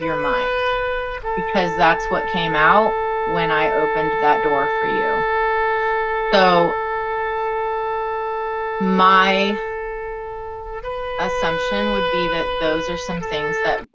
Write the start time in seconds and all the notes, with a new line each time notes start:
0.00 B4
1.23 A4
10.82 B4
13.20 A4